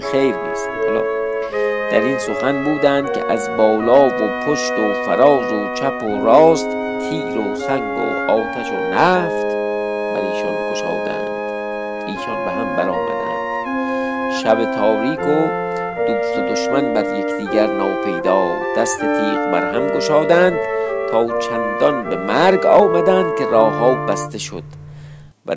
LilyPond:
<<
  \new Staff \with { instrumentName = "trumpet" } { \time 4/4 \tempo 4 = 79 cis''2 dis''4 e''4 | fis''4 dis''2. | fis''2 f''4 g''4 | gis''1~ |
gis''4 ais''4 gis''4 g''4 | f''2. g''4 | a''4 g''8 f''8 e''2 | d''4 e''4 cis''4 d''4 | }
  \new Staff \with { instrumentName = "horn" } { \time 4/4 gis'4 cis''4 c''4 cis''4~ | cis''4 b'2. | gis'2. ais'4 | c''1 |
cis''2 c''2~ | c''4 d''2 c''4~ | c''4 d''2 cis''4 | d''4 ais'4 a'2 | }
  \new Staff \with { instrumentName = "trombone" } { \time 4/4 e'2 gis'2 | fis'1 | dis'2 cis'2 | dis'1 |
f'2. e'4 | a'4 ais'2 g'4 | f'8 g'8 a'4 ais'4 a'8 g'8 | f'4 g'4 e'4 f'4 | }
  \new Staff \with { instrumentName = "tuba" } { \time 4/4 cis'4 a4 gis4 cis'4 | ais4 b2. | c'2 cis'4 ais4 | gis1 |
cis'8 c'8 ais4 c'2 | f4 ais8 c'8 d'4 e'4 | f'4 d'4 g4 a4 | ais4 g4 a4 d4 | }
>>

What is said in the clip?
خیر نیست. حالا در این سخن بودند که از بالا و پشت و فراز و چپ و راست تیر و سنگ و آتش و نفت بر ایشان گشادند. ایشان به هم برآمدند. شب تاریک و دوست و دشمن بر یکدیگر ناپیدا دست تیغ بر هم گشادند تا چندان به مرگ آمدند که راهها بسته شد و